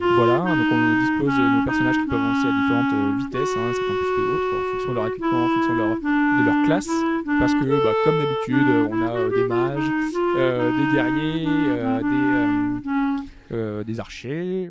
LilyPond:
\new Staff \with { instrumentName = "clarinet" } { \time 4/4 \tempo 4 = 145 f'4 dis'2 cis'4 | dis'4 cis'2. | fis'1~ | fis'8 e'2 d'4.~ |
d'8 e'4 d'4 a'4.~ | a'8 d'4 e'8 fis'8 g'8 f'8 dis'8~ | dis'8 f'4 dis'2 d'8~ | d'8 c'8 d'2 cis'4 | }